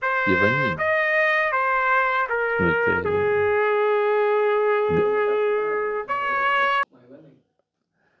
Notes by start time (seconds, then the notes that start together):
0.01 C5
0.78 D#5
1.52 C5
2.29 A#4
3.04 G#4
6.08 C#5